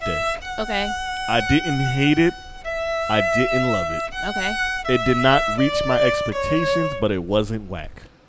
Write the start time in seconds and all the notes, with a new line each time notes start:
0.00 E5
0.41 F#5
2.64 E5
4.11 F#5
4.84 E5
5.57 D5
6.32 C#5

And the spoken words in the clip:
day. Okay. I didn't hate it. I didn't love it. Okay. It did not reach my expectations, but it wasn't whack.